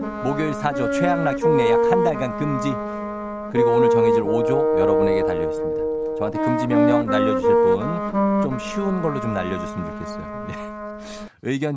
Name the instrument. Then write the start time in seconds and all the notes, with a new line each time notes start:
bassoon
0.00 G#3
0.69 C#4
1.41 A#3
2.12 G#3
3.53 A#3
4.22 D#3
6.32 D#4
6.68 D4
7.06 C4
7.41 A#3
7.78 G#3
8.11 G3
8.49 G#3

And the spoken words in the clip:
목요일 4조 최양락 흉내 약한 달간 금지. 그리고 오늘 정해질 5조 여러분에게 달려 있습니다. 저한테 금지 명령 날려주실 분좀 쉬운 걸로 좀 날려줬으면 좋겠어요. 예. 의견